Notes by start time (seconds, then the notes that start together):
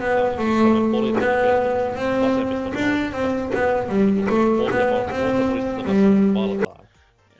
0.00 B3
0.38 A3
1.20 B3
1.95 C4
2.74 D4
3.12 C4
3.53 B3
3.89 G3
4.29 A3
4.70 B3
5.10 C4
5.84 G3